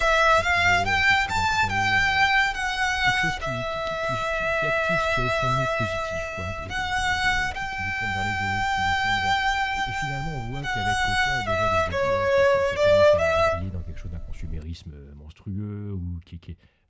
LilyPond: \new Staff \with { instrumentName = "violin" } { \time 4/4 \tempo 4 = 141 e''4 f''4 g''4 a''4 | g''2 fis''2 | e''1~ | e''2.~ e''8. fis''16~ |
fis''4.~ fis''16 g''2~ g''16~ | g''1~ | g''4 fis''2 e''4 | cis''2 d''4 e''4 | }